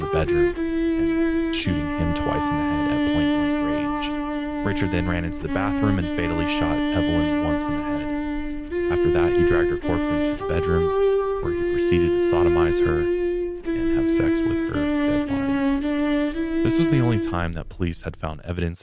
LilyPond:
\new Staff \with { instrumentName = "viola" } { \time 4/4 \tempo 4 = 110 g'8 f'8 e'2 d'4~ | d'1~ | d'2 cis'4 d'4~ | d'1 |
f'2 d'4 g'4~ | g'4 f'2.~ | f'4 e'2 d'4 | cis'4 d'4 e'2 | }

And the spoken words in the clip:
the bedroom and shooting him twice in the head at point blank range. Richard then ran into the bathroom and fatally shot Evelyn once in the head. After that, he dragged her corpse into the bedroom, where he proceeded to sodomize her and have sex with her dead body. This was the only time that police had found evidence